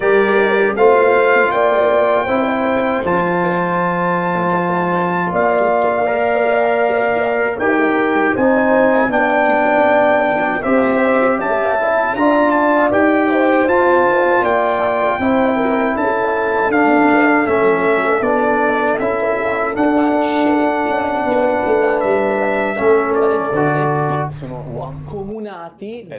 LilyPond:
<<
  \new Staff \with { instrumentName = "trumpet" } { \time 4/4 \tempo 4 = 79 d''4 f''4 g''2 | a''2. f''4~ | f''2 g''4 gis''4 | g''2 e''4 a''4 |
ais''8 a''8 g''4 a''4 g''4~ | g''4 a''4 f''4 e''4 | d''4 e''4 fis''2~ | fis''4 e''4. d''4. | }
  \new Staff \with { instrumentName = "horn" } { \time 4/4 ais'4 c''4 d''4 c''4~ | c''2. d''4~ | d''2 ais'4 c''4 | d''2 c''4 e''4 |
d''4. c''4. d''4 | c''8 ais'8 a'2.~ | a'1 | b'2 a'2 | }
  \new Staff \with { instrumentName = "trombone" } { \time 4/4 g'4 f'2 e'4 | f'1 | ais'2 g'4 dis'4 | d'2 g'4. e'8 |
f'4 g'4 f'2 | e'2 d'4 cis'4 | d'4 e'4 d'2~ | d'2 cis'4 fis'4 | }
  \new Staff \with { instrumentName = "tuba" } { \time 4/4 g4 a4 ais4 c'4 | f2. ais4~ | ais2 dis'4 c'4 | b2 c'4 cis'4 |
d'4 dis'4 f'4 ais4 | c'4 cis'4 d'4 a4 | b4 cis'4 d'4. cis'8 | b8 a8 g4 a4 d4 | }
>>